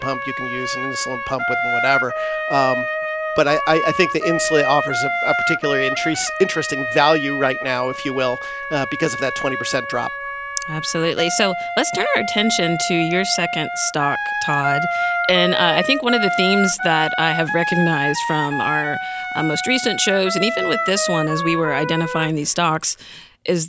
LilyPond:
\new Staff \with { instrumentName = "trumpet" } { \time 4/4 \tempo 4 = 86 cis''2 f''4 dis''4~ | dis''4 cis''4 dis''4 f''4 | dis''8 f''16 fis''16 dis''2 cis''4~ | cis''1 |
f''1 | gis''4 f''4 dis''4 f''4 | fis''4 gis''4 ais''8 gis''8 fis''4~ | fis''4 e''4 dis''8 cis''8 b'4 | }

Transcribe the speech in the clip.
pump, you can use an Insulet pump with whatever. Um, but I, I think the Insulet offers a, a particularly interest, interesting value right now, if you will, uh, because of that 20% drop. Absolutely. So let's turn our attention to your second stock, Todd. And uh, I think one of the themes that I have recognized from our uh, most recent shows, and even with this one, as we were identifying these stocks, is